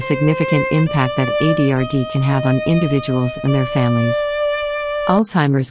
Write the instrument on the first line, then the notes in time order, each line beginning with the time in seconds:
violin
0.00 C5
0.85 D5
1.76 D#5
3.47 D5